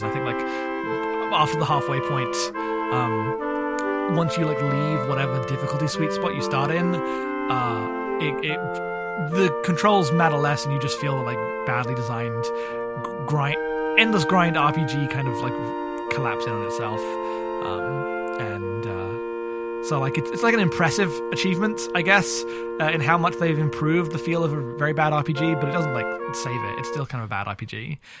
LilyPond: <<
  \new Staff \with { instrumentName = "trumpet" } { \time 4/4 \tempo 4 = 71 c''2 d''4 c''4 | d''4 e''4 d''2 | c''2 f''4 d''4~ | d''4 c''4 d''2 |
g''2 ais''2~ | ais''4 f''4 d''2~ | d''1~ | d''2 f''4 cis''4 | }
  \new Staff \with { instrumentName = "saxophone" } { \time 4/4 g'4 a'4 b'4 a'4~ | a'8 g'8 c''2 b'8 a'8 | g'4 f'8 g'8 a'4 ais'4~ | ais'4 c''4 ais'2~ |
ais'2. d''4 | c''2 ais'2~ | ais'1~ | ais'2 c''4 ais'4 | }
  \new Staff \with { instrumentName = "clarinet" } { \time 4/4 e'2 f'4 e'4 | d'4 a'2 g'8 f'8 | e'8 d'8 c'4 f'2~ | f'1 |
dis'2 f'2~ | f'1~ | f'1~ | f'1 | }
  \new Staff \with { instrumentName = "bassoon" } { \time 4/4 c'4 a4 gis4 a4 | b4 a8 g8 f4 g4 | c'4 a4 f4 ais4~ | ais4 a4 ais4 ais,4 |
dis4 dis'4 d'4 ais4 | a2 ais2~ | ais1~ | ais2 a4 ais4 | }
>>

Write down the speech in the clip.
And I think like after the halfway point, um, once you like leave whatever difficulty sweet spot you start in, uh, it, it the controls matter less, and you just feel like badly designed grind, endless grind RPG kind of like collapse in on itself. Um, and uh, so like it's it's like an impressive achievement, I guess, uh, in how much they've improved the feel of a very bad RPG, but it doesn't like save it. It's still kind of a bad RPG.